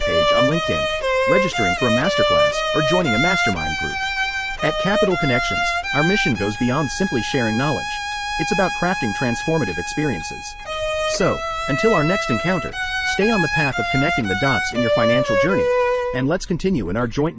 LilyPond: \new Staff \with { instrumentName = "violin" } { \time 4/4 \tempo 4 = 118 d''4 dis''4 c''4 f''8 dis''8 | d''4 dis''4 f''4 g''4~ | g''4 dis''4 f''4. g''8~ | g''8 gis''2.~ gis''8~ |
gis''1~ | gis''4 dis''4 e''2~ | e''4 fis''4 gis''4 f''4 | fis''4 d''4 cis''8 b'4. | }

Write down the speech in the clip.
page on LinkedIn, registering for a masterclass, or joining a mastermind group. At Capital Connections, our mission goes beyond simply sharing knowledge. It's about crafting transformative experiences. So, until our next encounter, stay on the path of connecting the dots in your financial journey, and let's continue in our joint